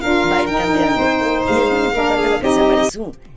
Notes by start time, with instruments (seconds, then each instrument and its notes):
0.00 tuba D4, saxophone F4, violin A#4 F5
0.46 saxophone D#4, tuba D#4, violin G5
0.72 tuba D4
0.96 tuba C4, violin C5
1.20 tuba A#3
1.46 tuba G#3, violin F5
1.92 tuba A#3, saxophone D4, violin A#4
2.16 violin G#4
2.40 tuba C4, saxophone D#4, violin G4 D#5